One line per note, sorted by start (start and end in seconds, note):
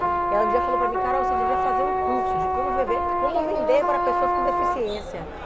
0.00 0.93 F4
0.93 2.86 F#4
2.86 3.33 F4
3.33 3.80 D#4
3.80 4.77 F4